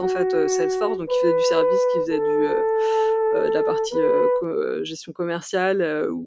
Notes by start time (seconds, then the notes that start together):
0.00 F#4
1.07 B4
2.10 A4
3.91 B4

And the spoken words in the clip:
en fait euh, Salesforce, donc qui faisaient du service, qui faisaient du euh, euh, de la partie gestion commerciale